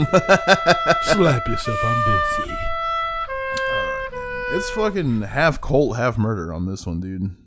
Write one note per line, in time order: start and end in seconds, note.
0.00 1.64 E5
1.64 2.46 D5
2.47 3.27 E5
3.27 4.09 C5
4.11 4.94 B4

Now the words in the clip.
Slap yourself. I'm busy. All right, man. It's fucking half cult, half murder on this one, dude.